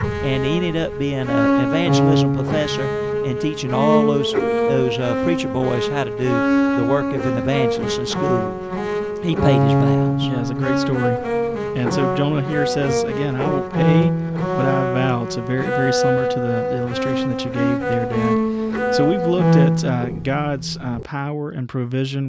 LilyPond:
\new Staff \with { instrumentName = "double bass" } { \time 4/4 \tempo 4 = 96 gis2 cis'4 cis4 | gis2 a4 ais4 | c'4 gis4 cis'4. c'8 | ais8 gis8 fis4 gis4 cis4~ |
cis4 cis'8 b8 ais8 gis8 fis4 | b8 ais8 gis8 fis8 e4 fis4~ | fis4 b2 c'4 | cis'8 b8 a4 b4 e4 | }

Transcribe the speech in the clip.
and he ended up being a, an evangelism professor and teaching all those those uh, preacher boys how to do the work of an evangelist in school. He paid his vows. Yeah, it's a great story. And so Jonah here says again, "I will pay what I vowed." So very very similar to the, the illustration that you gave there, Dad. So we've looked at uh, God's uh, power and provision.